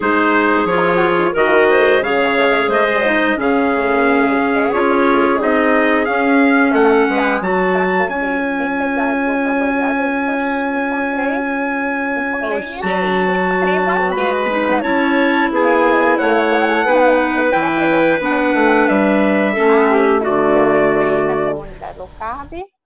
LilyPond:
<<
  \new Staff \with { instrumentName = "trumpet" } { \time 4/4 \tempo 4 = 89 c''4 cis''4 dis''4 f''4 | dis''4 f''2 cis''4 | dis''4 f''4 fis''4 a''4 | gis''1~ |
gis''2. a''4~ | a''4 b''4 a''4 gis''4 | fis''2 g''4 fis''4 | e''2 d''2 | }
  \new Staff \with { instrumentName = "clarinet" } { \time 4/4 gis'2 ais'8 c''8 cis''4 | c''4 gis'2.~ | gis'2 a'8 b'8 cis''4~ | cis''1~ |
cis''1~ | cis''4 b'4 cis''4 gis'4 | cis''4 b'2.~ | b'4 a'8 g'8 fis'2 | }
  \new Staff \with { instrumentName = "clarinet" } { \time 4/4 dis'4 f'4 fis'4 gis'4~ | gis'8 dis'8 cis'2 f'4 | dis'4 cis'2 fis'4 | f'1~ |
f'2. fis'4~ | fis'4. dis'8 e'2~ | e'4 dis'4 e'4 d'4~ | d'4 cis'4 a2 | }
  \new Staff \with { instrumentName = "bassoon" } { \time 4/4 gis4 f4 dis4 cis4 | gis4 cis2 cis'4 | c'4 cis'4 a8 gis8 fis4 | cis'1~ |
cis'2. fis4~ | fis4 gis4 cis'4 b4 | a4 b4 e4 b8 a8 | g4 a4 d2 | }
>>